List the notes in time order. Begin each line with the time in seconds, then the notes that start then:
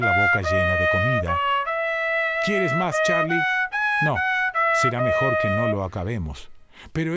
0.00 F5
0.43 D#5
1.26 C#5
1.66 E5
2.90 D#5
3.28 F#5
3.71 G#5
4.14 F#5
4.53 E5
4.97 D#5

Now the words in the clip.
la boca llena de comida. ¿Quieres más, Charlie? No, será mejor que no lo acabemos. Pero